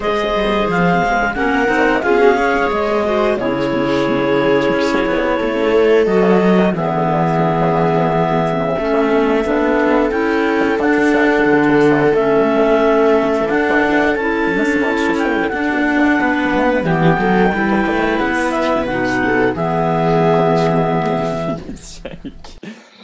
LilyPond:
<<
  \new Staff \with { instrumentName = "clarinet" } { \time 4/4 \tempo 4 = 89 dis''4 f''4 fis''4 f''4 | dis''4 cis''2.~ | cis''4 dis''4 e''2~ | e''2. g''4 |
fis''2 e''2 | fis''4 a''4. g''8 fis''4~ | fis''4 g''2 fis''8 e''8 | fis''4 e''2. | }
  \new Staff \with { instrumentName = "viola" } { \time 4/4 c''2 ais'4 gis'8 cis''8~ | cis''8 c''8 gis'2. | a'2 gis'2~ | gis'4 a'2.~ |
a'1~ | a'1 | b'4 g'8 a'8 b'2~ | b'8 a'8 gis'2. | }
  \new Staff \with { instrumentName = "clarinet" } { \time 4/4 gis'2 cis'8 dis'8 f'16 fis'16 gis'8~ | gis'8 fis'8 e'2.~ | e'4 fis'4 b2~ | b4 cis'4 d'4 e'4 |
d'2 cis'2 | d'4 e'8 d'8 e'4 d'4~ | d'4 b4 e'2 | dis'4 b2. | }
  \new Staff \with { instrumentName = "cello" } { \time 4/4 gis8 g8 f8 gis8 ais8 c'8 cis'4 | gis4 cis2 cis'8 b8 | a4 fis4 e2~ | e4 a4 b4 cis'4 |
d'4 d4 a2 | d'4 cis'2 d'4 | b4 e8 fis8 g8 a8 b4 | b,4 e2. | }
>>